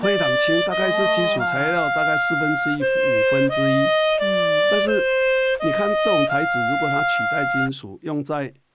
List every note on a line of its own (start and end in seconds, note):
0.02 0.70 D5
0.70 1.38 D#5
1.38 2.78 F5
2.79 3.49 C5
3.49 4.19 D#5
4.19 4.87 D5
4.87 5.57 C5
5.59 6.29 D#5
6.29 7.68 F5